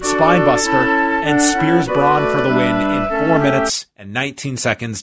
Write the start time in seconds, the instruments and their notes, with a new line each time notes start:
0.00 bassoon D4, clarinet F#4, oboe A4, flute D5
0.61 bassoon C#4, clarinet E4, flute A5
1.23 bassoon D4, clarinet D4, flute F#5
1.52 bassoon C#4, clarinet E4
1.85 bassoon B3, clarinet F#4, oboe B4, flute D5
2.16 bassoon A3
2.44 bassoon G3, clarinet D4, flute E5
3.09 bassoon A3, clarinet C#4, oboe A4
3.40 oboe G4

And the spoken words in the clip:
spinebuster, and spears Braun for the win in four minutes and 19 seconds.